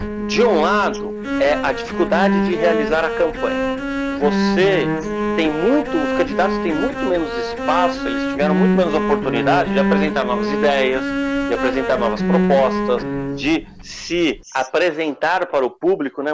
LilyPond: \new Staff \with { instrumentName = "cello" } { \time 4/4 \tempo 4 = 143 gis2. cis'8 c'8 | ais8 gis8 g4 a4 ais4 | c'4 cis'4 g4 dis4 | gis4 ais4 c'4 gis4 |
cis'8 c'8 ais4 c'4 cis'4 | fis4 gis4 cis4 g4 | gis2 cis'4. c'8 | ais8 gis8 fis4 gis4 cis4 | }